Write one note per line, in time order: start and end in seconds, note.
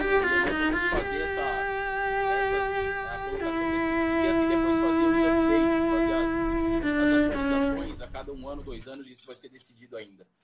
0.00 0.23 G4
0.23 0.47 F4
0.49 0.72 D#4
0.72 0.97 F4
0.99 3.40 G4
3.40 6.82 E4
6.82 7.31 D4
7.34 7.82 C#4